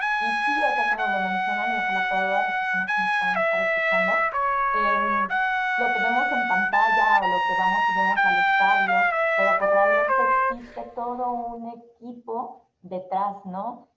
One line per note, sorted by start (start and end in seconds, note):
0.00 0.96 G#5
0.98 2.87 F#5
2.87 3.35 G#5
3.35 4.31 E5
4.32 5.28 C#5
5.29 6.72 F#5
6.72 7.20 A5
7.22 8.16 A#5
8.16 8.88 G5
8.88 9.12 F5
9.12 9.60 E5
9.60 10.08 D5
10.08 10.56 C5